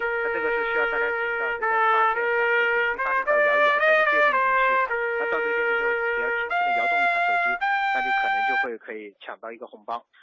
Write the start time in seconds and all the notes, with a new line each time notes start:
0.00 A#4
1.61 A4
2.14 A#4
2.98 C5
3.26 D5
3.79 D#5
4.06 D5
4.32 C5
4.89 A#4
6.49 F5
7.60 G5